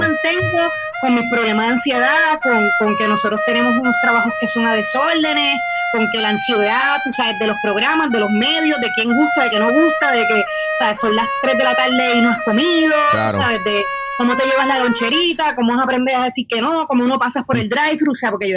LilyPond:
\new Staff \with { instrumentName = "trumpet" } { \time 4/4 \tempo 4 = 126 dis''2 f''2 | dis''4 f''4 cis''4 dis''4 | f''4 dis''2 f''4~ | f''4 g''2 gis''4~ |
gis''4 fis''2 f''4 | dis''4 f''4 dis''4 cis''4 | dis''4 f''4 dis''2 | cis''2 c''4 ais'8 c''16 cis''16 | }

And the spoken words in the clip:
me mantengo con mis problemas de ansiedad, con, con, que nosotros tenemos unos trabajos que son a desórdenes, con que la ansiedad, tú sabes, de los programas, de los medios, de quién gusta, de qué no gusta, de que, sabes, son las 3 de la tarde y no has comido, sabes, de cómo te llevas la loncherita, cómo vas a aprender a decir que no, cómo uno pasas por el drive-thru, o sea, porque yo